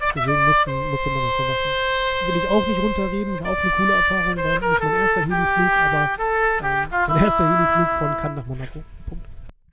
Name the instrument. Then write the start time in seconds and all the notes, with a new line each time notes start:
oboe
0.00 D5
0.16 E5
0.27 D5
0.66 C5
3.44 D5
4.36 C5
4.61 A#4
4.80 A4
5.30 G4
6.18 A4
6.62 G4
6.91 F4
7.07 E4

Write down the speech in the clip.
Deswegen mussten, musste man das so machen. Will ich auch nicht runterreden, war auch eine coole Erfahrung, war nicht mein erster Heliflug, aber ähm, mein erster Heliflug von Cannes nach Monaco. Punkt.